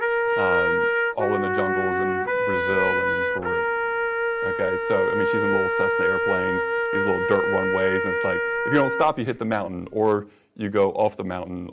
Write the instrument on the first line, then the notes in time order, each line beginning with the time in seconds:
trumpet
0.00 A#4
1.18 F#4
2.26 B4
3.43 A#4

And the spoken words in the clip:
um, all in the jungles in Brazil and in Peru. Okay, so I mean, she's in little Cessna airplanes, these little dirt runways, and it's like if you don't stop, you hit the mountain, or you go off the mountain,